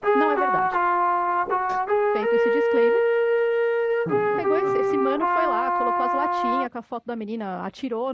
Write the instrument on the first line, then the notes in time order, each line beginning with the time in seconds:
trombone
0.03 G#4
0.36 F#4
0.72 F4
1.50 F#4
1.87 G#4
2.22 A#4
4.08 G#4
4.43 G4
5.20 F4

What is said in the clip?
Não é verdade. Feito esse disclaimer, pegou esse, esse mano, foi lá, colocou as latinhas com a foto da menina, atirou